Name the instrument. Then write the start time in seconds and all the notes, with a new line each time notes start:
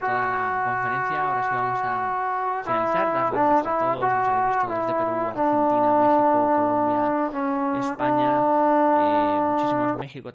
trombone
0.01 F#4
2.66 E4
3.34 D4
3.64 E4
4.01 F#4
4.68 E4
5.34 D4
7.32 C#4
7.98 D4